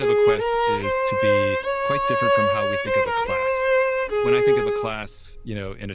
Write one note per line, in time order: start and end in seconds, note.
0.00 0.39 G#4
0.39 0.80 A#4
0.82 1.63 C5
1.63 2.86 C#5
2.86 3.06 C5
3.06 3.26 A#4
3.26 4.08 C5
4.09 4.91 G#4